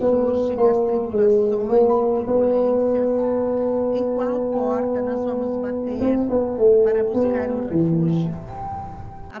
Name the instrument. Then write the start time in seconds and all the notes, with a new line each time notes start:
tuba
0.00 B3
0.57 A#3
1.11 G#3
1.69 A#3
2.27 B3
6.00 C4
6.29 B3
6.58 A3
7.14 B3
7.70 E3